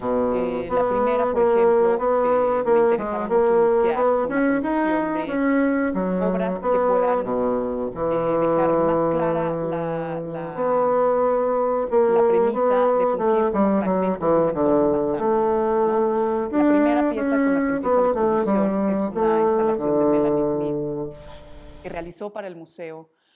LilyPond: \new Staff \with { instrumentName = "bassoon" } { \time 4/4 \tempo 4 = 91 b,4 b4 ais4 b4 | ais8 gis8 ais4 b8 cis'8 dis'4 | cis'4 fis4 b4 b,4 | e1 |
b2 ais4 b4 | a8 g8 fis8 e8 d4 a4~ | a4 d'4 cis'4 b8 a8 | g4 a4 d2 | }